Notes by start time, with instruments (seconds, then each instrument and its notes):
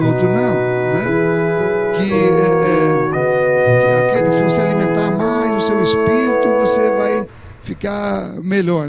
0.00 tuba B2, trombone D#4, horn F#4, trumpet B4
1.02 tuba E3, trombone E4, horn G#4
1.57 tuba F#3
2.07 tuba E3, trombone A#3, horn F#4, trumpet C#5
2.61 tuba D#3
3.12 tuba C#3, trombone B3, trumpet D#5
3.65 tuba B2
4.14 tuba E3, horn E4, trumpet G#4
5.18 tuba A3, trombone A3, trumpet C#5
6.22 trombone B3